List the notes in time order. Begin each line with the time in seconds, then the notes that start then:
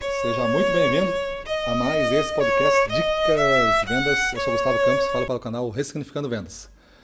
0.01 C#5
1.46 D#5
2.40 C#5
2.89 D#5
3.37 E5
3.86 F#5
4.35 C#5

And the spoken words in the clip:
Seja muito bem-vindo a mais esse podcast Dicas de Vendas. Eu sou Gustavo Campos e falo para o canal Ressignificando Vendas.